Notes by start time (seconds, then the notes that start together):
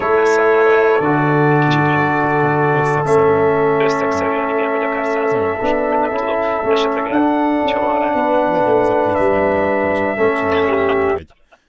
0.00 A3 E4 A4 C#5
0.99 D3 F#4 D5
3.04 A3 C#4 E5
5.61 B3 D4
6.10 C#4 E4
6.62 A3 C#4
7.09 D4 F#5
7.63 C#4
8.14 B3 B4
8.65 A3
9.14 G3 E5
10.16 A3 C#4 A4
10.68 G4